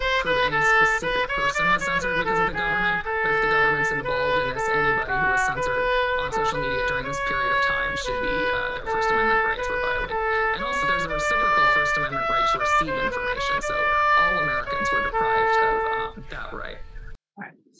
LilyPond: \new Staff \with { instrumentName = "oboe" } { \time 4/4 \tempo 4 = 119 c''8 b'8 a'4 b'8 cis''8 d''8 cis''8 | b'8 a'8 gis'4 a'2 | b'4 a'4 fis'4 b'4~ | b'8 a'8 b'4 cis''2 |
b'4. a'4. b'4 | a'4 cis''4 d''2 | e''4 d''8 c''8 b'8 cis''8 d''4~ | d''4 cis''4 a'2 | }